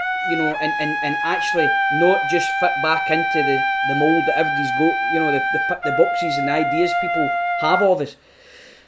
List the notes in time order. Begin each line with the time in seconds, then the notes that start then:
0.00 F#5
0.53 G#5
1.57 G5
5.82 F5